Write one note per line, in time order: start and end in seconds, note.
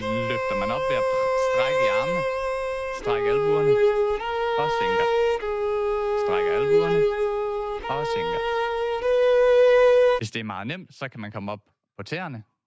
0.00 3.00 C5
3.03 4.19 G#4
4.19 5.39 A#4
5.40 7.80 G#4
7.82 9.01 A#4
9.01 10.19 B4